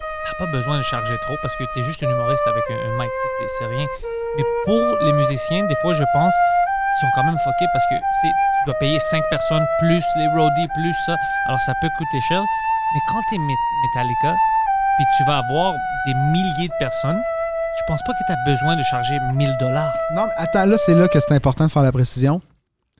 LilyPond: \new Staff \with { instrumentName = "flute" } { \time 4/4 \tempo 4 = 90 dis''2. d''4 | c''2 ais'4 d''4 | dis''4 f''4 g''4 f''4 | g''4 dis''4 e''4 f''4 |
g''2 a''2 | ais''4 a''4 g''4 fis''4~ | fis''4 e''2 fis''4~ | fis''4 e''2 d''4 | }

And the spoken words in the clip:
T'as pas besoin de charger trop parce que tu es juste un humoriste avec un, un mic. c'est rien. Mais pour les musiciens, des fois, je pense, ils sont quand même fuckés parce que tu dois payer cinq personnes plus les roadies, plus ça. Alors, ça peut coûter cher. Mais quand tu es Metallica, puis tu vas avoir des milliers de personnes, je pense pas que tu as besoin de charger 1000 dollars. Non, mais attends, là, c'est là que c'est important de faire la précision.